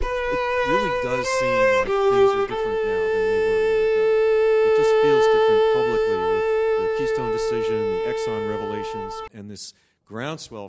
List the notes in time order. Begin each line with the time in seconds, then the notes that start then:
0.02 B4
1.23 C5
1.86 G4
2.49 A4